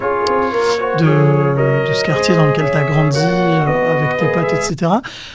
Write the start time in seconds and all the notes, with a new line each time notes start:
0.00 C#4 F4 G#4 C#5
0.27 C4
0.51 A#3 A#4
0.79 F#4 C5
1.03 F3 G#4 C#5
1.56 F#3 A#4 D#5
2.06 G#3 G#4 C5
2.58 C#4 C#5 E5
3.13 A#3 F#4 F#5
3.66 B3 B4 D#5
4.18 A#3 G#4
4.42 G#3 E5